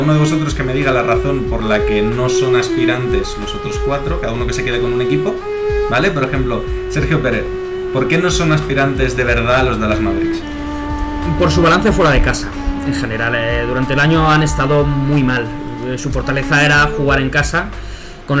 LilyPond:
\new Staff \with { instrumentName = "viola" } { \time 4/4 \tempo 4 = 111 dis'4 fis'2 gis'4 | fis'4 e'8 fis'8 gis'2 | fis'2 gis'4 fis'4~ | fis'1~ |
fis'2~ fis'16 e'4 d'8.~ | d'2.~ d'16 cis'8.~ | cis'16 d'2.~ d'8.~ | d'2 cis'4 a4 | }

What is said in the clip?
uno de vosotros que me diga la razón por la que no son aspirantes los otros cuatro, cada uno que se quede con un equipo, ¿vale? Por ejemplo, Sergio Pérez, ¿Por qué no son aspirantes de verdad los Dallas Mavericks? Por su balance fuera de casa, en general. eh, durante el año han estado muy mal. Eh, Su fortaleza era jugar en casa con